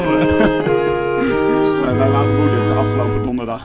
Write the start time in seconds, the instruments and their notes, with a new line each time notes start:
0.00 tuba D#3, saxophone D#4, violin G#4, clarinet C5
0.62 tuba C#3, saxophone F4, clarinet A#4
1.26 tuba D#3, saxophone D#4, violin G4
1.73 saxophone C#4
1.88 tuba G#2, saxophone B3, violin D#4, clarinet G#4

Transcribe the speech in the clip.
horen. wij, wij waren woedend de afgelopen donderdag.